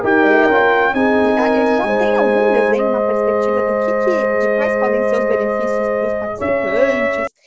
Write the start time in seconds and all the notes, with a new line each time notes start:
0.00 D#4 G4 A#4 G5
0.47 C#4 F4
0.93 C4 D#4 G#4 G#5
1.37 A#4
1.84 G#3 C5
2.76 G#4 D#5
6.37 C#4 C#5 E5